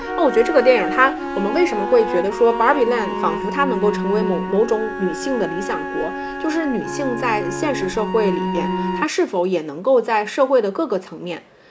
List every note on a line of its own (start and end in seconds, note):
0.00 1.17 D#4
0.00 1.15 F#4
0.00 1.13 A#4
0.00 1.16 F#5
1.13 1.69 C#4
1.13 2.27 F4
1.13 9.04 C#5
1.13 2.28 G#5
1.69 2.25 B3
2.27 2.83 A#3
2.27 6.79 F#4
2.27 4.55 A#5
2.83 3.40 G#3
3.42 4.55 F#3
4.55 6.80 C#4
4.55 7.94 G#5
6.80 7.93 C#3
6.80 7.95 F4
7.93 9.04 F#3
7.93 8.50 F#4
7.93 9.04 A#5
8.50 9.04 F4